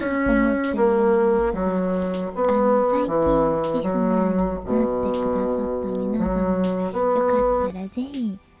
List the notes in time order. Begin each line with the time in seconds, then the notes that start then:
0.00 C#4
0.76 A#3
1.53 F#3
2.35 B3
3.06 E3
3.83 F#3
4.64 B2
6.18 F#3
6.92 B3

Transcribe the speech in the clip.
思っているのですがあの最近リスナーになってくださった皆さんもよかったらぜひ